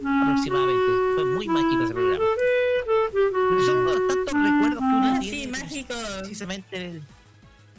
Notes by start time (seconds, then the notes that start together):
0.00 C#4
0.46 F#4
1.44 E4
1.92 F#4
2.16 A4
2.36 B4
2.85 A4
3.13 G4
3.31 F#4
4.28 D4
4.76 C4